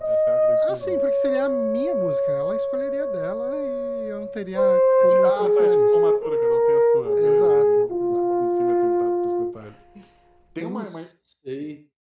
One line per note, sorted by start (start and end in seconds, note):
0.00 0.80 D#5
0.80 4.55 C#5
4.55 5.36 C5
5.36 6.20 G#4
6.21 7.04 A#4
7.04 7.87 G#4
7.89 9.56 F4